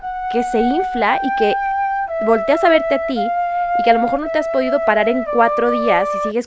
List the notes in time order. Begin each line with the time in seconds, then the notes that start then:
0.00 F#5
1.06 G5
2.08 E5
3.14 F5
4.22 E5
5.26 D5